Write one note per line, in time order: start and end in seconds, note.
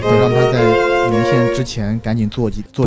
0.00 0.55 G#3
0.00 0.27 G#4
0.00 0.28 C5
0.00 0.56 D#5
0.27 0.54 F#4
0.27 0.56 A#4
0.54 1.10 A3
0.54 1.64 F4
0.54 1.11 C5
0.54 1.11 F5
1.10 1.65 A#3
1.10 1.66 A#4
1.10 1.66 C#5